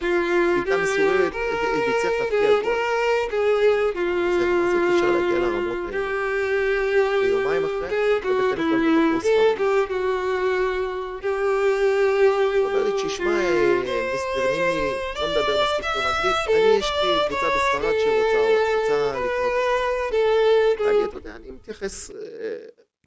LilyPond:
\new Staff \with { instrumentName = "violin" } { \time 4/4 \tempo 4 = 91 f'4 g'4 ais'4. gis'8 | ais'4 gis'4 f'2~ | f'4 g'2. | gis'8 fis'8 e'4 a'8 g'8 fis'4~ |
fis'4 g'2. | f'4 c''2 d''4 | e''4 a'8 d''8. cis''8. a'4~ | a'4 b'4. a'4 gis'8 | }